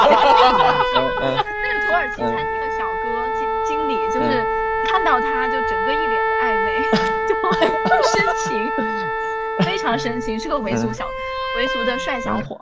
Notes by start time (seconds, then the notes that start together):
0.00 B4
1.44 G#4
2.19 A4
10.97 C5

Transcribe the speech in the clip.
有那个土耳其餐厅的小哥经经理，就是看到他就整个一脸的暧昧，就深情，非常深情，是个维族小维族的帅小伙。